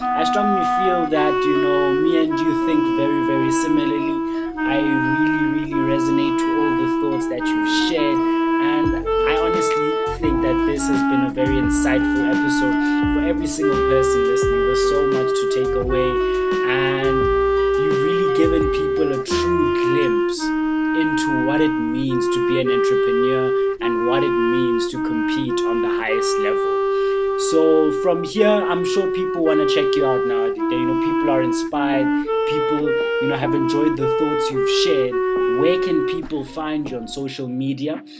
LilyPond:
\new Staff \with { instrumentName = "clarinet" } { \time 4/4 \tempo 4 = 53 b4 fis'4 e'2 | dis'4 e'4. dis'8 e'4 | a'4 e'8 cis'8 d'2 | g'2 fis'4 g'4~ |
g'4 f'4 dis'4. f'8 | g'4 f'4 dis'8 f'8 g'4~ | g'4 fis'4 g'4 e'4 | d'8 a'8 ais'8 e'8 a'8 g'8 fis'4 | }